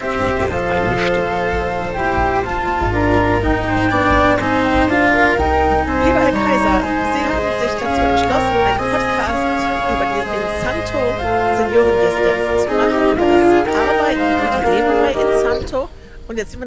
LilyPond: <<
  \new Staff \with { instrumentName = "flute" } { \time 4/4 \tempo 4 = 123 e''4 f''2. | g''4 a''4 ais''4 g''4~ | g''4 gis''8 g''8 f''4 g''4 | gis''4 ais''4 gis''4 dis''4 |
f''4 g''4 gis''4 f''4~ | f''4 dis''2 f''4 | d''2 dis''4 f''4 | g''4 f''2 dis''4 | }
  \new Staff \with { instrumentName = "viola" } { \time 4/4 c''1~ | c''2 ais'4. c''8 | d''4 c''4. ais'4. | c''4 cis''4 c''2 |
cis''2 dis''4 cis''4~ | cis''4 c''2. | ais'2 gis'8 g'8 f'4 | ais'4 c''4 ais'8 gis'8 g'4 | }
  \new Staff \with { instrumentName = "cello" } { \time 4/4 g'4 a'2. | g'4 f'2 dis'4 | d'4 dis'4 f'4 dis'4~ | dis'2. gis'4~ |
gis'4 ais'4 gis'2~ | gis'2. f'4~ | f'2 dis'4 ais'8 gis'8 | g'8 dis'4 d'16 c'16 d'4 ais4 | }
  \new Staff \with { instrumentName = "bassoon" } { \time 4/4 c'4 f2. | e'4 f'4 d'4 dis'4 | b4 c'4 d'4 dis'4 | c'4 g4 gis2 |
cis'4 c'8 ais8 c'4 cis'4 | cis4 gis2 a4 | ais2 c'4 d'4 | dis'4 gis4 ais4 dis4 | }
>>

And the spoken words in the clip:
Pflege eine Stimme. Lieber Herr Kaiser, Sie haben sich dazu entschlossen, einen Podcast über die Insanto Seniorenresidenzen zu machen, über das Arbeiten und Leben bei Insanto. Und jetzt sind wir